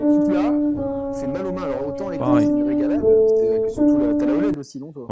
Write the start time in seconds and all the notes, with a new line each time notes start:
0.00 D4
0.75 C#4
2.24 D4
3.00 A3
3.77 D4